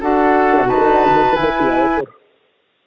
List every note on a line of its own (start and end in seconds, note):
0.00 0.67 D4
0.00 1.36 F#4
0.00 0.67 A4
0.00 0.68 F#5
0.67 1.34 D#4
0.67 2.01 B4
0.67 1.35 A5
1.35 2.01 E4
1.35 2.01 G#5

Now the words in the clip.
se han realmente motivado por,